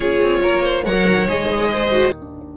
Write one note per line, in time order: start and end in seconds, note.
0.00 0.20 C#4
0.00 0.84 F4
0.00 0.40 G#4
0.00 0.85 C#5
0.21 0.42 C4
0.42 0.85 A#3
0.42 0.63 A#4
0.63 0.84 C5
0.85 1.27 F#3
0.85 1.27 A#4
0.85 1.70 C#5
0.85 1.27 F#5
1.27 2.12 G#3
1.27 1.90 G#4
1.27 2.12 D#5
1.71 2.12 C5
1.90 2.12 F#4